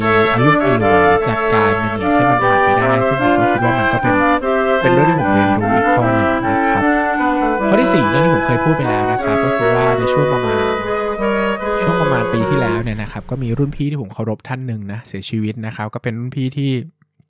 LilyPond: <<
  \new Staff \with { instrumentName = "flute" } { \time 4/4 \tempo 4 = 150 e''4 d''8 e''8 f''4 e''4~ | e''4 f''4 g''4 e''4 | f''4 g''4. f''8 e''4 | a''4 g''4 f''4 e''4 |
g''4 fis''2 e''4 | gis''2 fis''4 e''4~ | e''4 dis''2.~ | dis''2 cis''2 | }
  \new Staff \with { instrumentName = "oboe" } { \time 4/4 cis''4 d''8 cis''8 d''4 cis''4~ | cis''4 d''2~ d''8 c''8~ | c''8 b'8 c''4 d''4 c''4~ | c''4 b'4 a'4 g'4 |
a'2 b'2~ | b'2. cis''4~ | cis''4 b'2. | cis''4 b'2 ais'4 | }
  \new Staff \with { instrumentName = "clarinet" } { \time 4/4 a'4. g'8 a'2~ | a'2 g'2 | f'4 e'4 d'4 g'4 | f'8 e'8 d'4 c'8 d'8 e'4~ |
e'4 d'2 e'4~ | e'2 fis'4 gis'4 | fis'2. gis'4 | ais'4 gis'2 fis'8 f'8 | }
  \new Staff \with { instrumentName = "bassoon" } { \time 4/4 a4 d'4 d4 a4~ | a4 d'4 b4 c'4 | d'4 e'4 b4 c'4 | f4 g4 a8 b8 c'4 |
cis'4 d'4 b8 a8 g8 fis8 | e4 e'4 dis'4 cis'4 | ais4 b4 a4 gis4 | g4 gis8 fis8 f4 fis4 | }
>>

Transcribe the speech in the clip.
อารมุ่มอร่วย หรือจัดการ manage ให้มันผ่านไปได้ ซึ่งผมก็คิดว่ามันก็เป็น เป็นเรื่องที่ผมเรียนรู้อีกข้อหนึ่งนะครับ ข้อที่ 4 เรื่องที่ผมเคยพูดไปแล้วนะครับ ก็คือว่าในช่วงประมาณ ช่วงประมาณปีที่แล้วเนี่ยนะครับ ก็มีรุ่นพี่ที่ผมเคารพท่านหนึ่งนะเสียชีวิตนะครับ ก็เป็นรุ่นพี่ที่